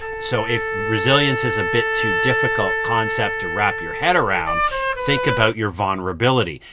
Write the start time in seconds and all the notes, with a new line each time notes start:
0.00 A4
4.45 D5
4.70 C5
4.95 B4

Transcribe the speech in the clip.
So if resilience is a bit too difficult concept to wrap your head around, think about your vulnerability.